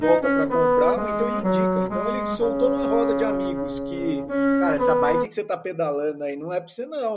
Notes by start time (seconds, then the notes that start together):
0.01 D#4
0.21 C#4
0.50 B3
0.95 G#3
1.42 F#3
1.89 G#3
2.39 C#3
4.27 C#4
4.77 B3